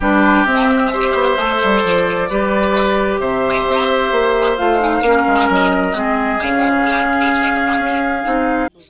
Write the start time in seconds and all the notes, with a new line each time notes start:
0.00 G3 D4 G4 B4
0.44 C4 E5
0.92 G4 C5
1.14 B3
1.37 A3 A4
1.63 G3
1.78 F3 D5
2.29 G3 G4 B4
3.19 C3 C5 E5
3.67 C4
4.11 A#3
4.56 A3 F4 F5
4.79 D#4
5.01 A#3 C#4 A#4
5.27 G#3
5.49 F#3 D#5
5.93 G#3 C4 G#4
6.41 C#3 C#4 F5
7.77 C#4
8.23 C4 D#4